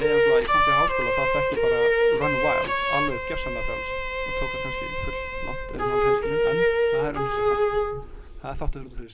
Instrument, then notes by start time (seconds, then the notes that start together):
viola
0.00 A#4
0.47 D5
0.88 C5
1.56 A#4
2.21 C5
2.67 C#5
3.09 C5
5.78 G#4
6.22 A#4
7.15 G#4